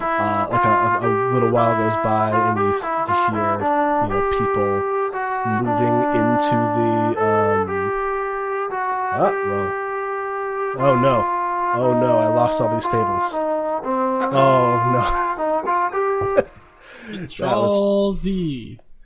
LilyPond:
\new Staff \with { instrumentName = "trombone" } { \time 4/4 \tempo 4 = 117 e'4 f'4 g'4 e'4~ | e'8 f'8 g'8 e'8 f'8 e'8 d'4 | g'2 fis'4 d'4~ | d'2 a'4 g'4~ |
g'4 fis'4 g'2~ | g'4 f'2 dis'4~ | dis'4 f'4 dis'4 c'4 | f'2 dis'8 f'8 g'4 | }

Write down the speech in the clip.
uh like a, a a little while goes by and you you hear you know people moving into the um ah wrong oh no oh no I lost all these tables oh no Control Z.